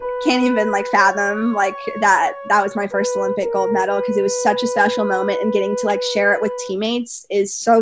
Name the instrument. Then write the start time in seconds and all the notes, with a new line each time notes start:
horn
0.00 B4
0.95 C#5
2.90 B4
3.41 A#4
3.86 B4